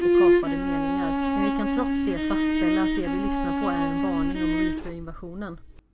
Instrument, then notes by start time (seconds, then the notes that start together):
viola
0.00 F4
0.43 C#4
2.16 D#4
3.04 C#4
4.34 D#4